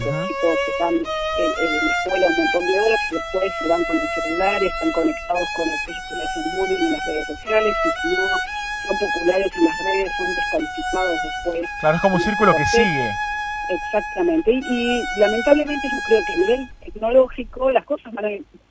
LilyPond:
\new Staff \with { instrumentName = "violin" } { \time 4/4 \tempo 4 = 115 cis''2 dis''4 f''4 | g''4 gis''4 e''2~ | e''2~ e''16 gis''4 fis''8.~ | fis''2~ fis''16 e''4 fis''8.~ |
fis''16 gis''2 a''4 gis''8.~ | gis''16 fis''2 gis''4.~ gis''16~ | gis''1 | fis''2 gis''2 | }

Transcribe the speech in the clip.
Los chicos están en, la escuela un montón de horas y después se van con el celular, están conectados con aquellos que le hacen bullying en las redes sociales y si no son populares en las redes son descalificados después. Claro, es como un círculo que sigue. Exactamente. Y, lamentablemente yo creo que a nivel tecnológico las cosas van a,